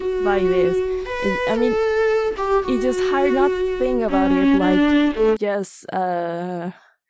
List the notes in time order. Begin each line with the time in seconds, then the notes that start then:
0.00 F#4
1.05 B4
1.56 A4
2.37 G4
2.63 F#4
4.09 C#4
4.60 D4
5.15 A3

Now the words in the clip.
by this. I mean, it's just hard not to think about it like just a